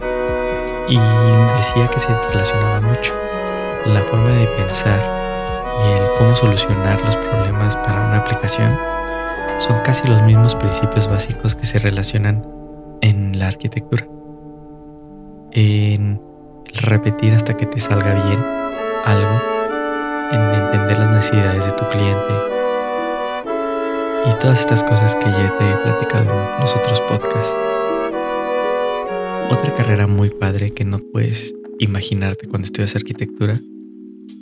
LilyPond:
<<
  \new Staff \with { instrumentName = "clarinet" } { \time 4/4 \tempo 4 = 64 b'4 dis''4 fis''4 dis''4 | cis''2 dis''4 e''4 | fis''4 gis''2 e''4 | fis''1~ |
fis''2. e''4~ | e''4 fis''2 e''4 | d''4 e''4 fis''2 | d''4 e''4 d''4 cis''4 | }
  \new Staff \with { instrumentName = "violin" } { \time 4/4 fis'4 b'4 cis''4 b'4~ | b'4 ais'4 b'4 ais'4 | b'2. a'4~ | a'1~ |
a'1 | cis''4 d''2 b'4~ | b'4 a'4. b'8 cis''4 | b'4 cis''4 b'4 ais'4 | }
  \new Staff \with { instrumentName = "trombone" } { \time 4/4 dis'4 fis'2 gis'4~ | gis'4 fis'2 e'4 | fis'4 e'4 d'4 cis'4 | d'1~ |
d'2. e'4 | a'2. g'4 | fis'4 e'4 d'4 cis'4 | fis'4 g'4 fis'2 | }
  \new Staff \with { instrumentName = "bassoon" } { \time 4/4 b,4 b4 ais4 gis8 fis8 | e4 fis4 b4 cis'4 | dis'4 e'4 e4 a4 | d1~ |
d2 d'4 cis'4 | a4 d'2 e'4 | b4 cis'4 d'4 ais4 | b4 ais4 b4 fis4 | }
>>